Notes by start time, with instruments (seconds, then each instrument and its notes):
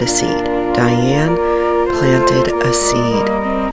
0.00 bassoon A#2, viola D4, flute F4 A#4
1.24 bassoon A#3, viola F4, flute A#4 D5
1.85 bassoon A3, flute C5
2.48 bassoon A#3, flute A#4 D5
2.79 bassoon G#3
3.08 bassoon G3, viola A#3, flute D#5
3.42 viola C4